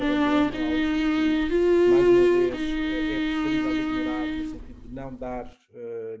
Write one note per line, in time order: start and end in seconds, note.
0.00 0.50 D4
0.53 1.50 D#4
1.50 2.50 F4
2.53 4.53 D#4